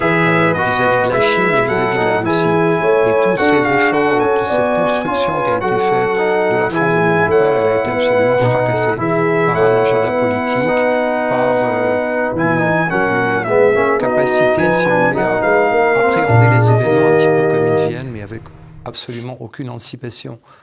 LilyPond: <<
  \new Staff \with { instrumentName = "trumpet" } { \time 4/4 \tempo 4 = 107 e''4 dis''4 e''4 fis''4 | gis''2 fis''8 f''8 fis''8 gis''8~ | gis''2 fis''2 | gis''4 fis''2. |
e''4 fis''2.~ | fis''2 gis''4 fis''4 | e''4 dis''4 gis''4 fis''8 f''8~ | f''4.~ f''16 dis''2~ dis''16 | }
  \new Staff \with { instrumentName = "horn" } { \time 4/4 b'2. a'4 | gis'4 cis''4 a'8 gis'8 a'4 | d''4 cis''8 b'8 a'2 | gis'4 cis''4 b'4. a'8 |
gis'4 cis''4 b'2~ | b'2. ais'4 | gis'4 fis'4 b'4 ais'8 b'8 | ais'4. gis'8 g'2 | }
  \new Staff \with { instrumentName = "trombone" } { \time 4/4 gis'4 fis'4 e'4. dis'8 | e'2 fis'2~ | fis'4 f'4 fis'4 dis'4 | e'2. dis'4 |
e'2. dis'4~ | dis'2 e'8 dis'8 cis'4 | b8 cis'8 dis'4. d'8 dis'4~ | dis'8 c'8 d'4 ais2 | }
  \new Staff \with { instrumentName = "tuba" } { \time 4/4 e4 b4 gis4 fis4 | e4 a4 d'4. cis'8 | b4 cis'4 fis2 | e4 a4 b4 b,4 |
e4 a4 b2~ | b2 e4 fis4 | gis8 ais8 b4 f4 fis8 gis8 | ais4 ais,4 dis2 | }
>>